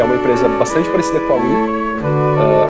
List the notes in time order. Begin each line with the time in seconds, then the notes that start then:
0.00 D4 F#4 A4 D5
0.33 C#4
0.66 G#3 E4 B4
1.32 A3 A4 C#5
1.66 C#5
2.00 D3 F#4 B4 D5
2.35 A4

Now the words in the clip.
é uma empresa bastante parecida com a With, uh,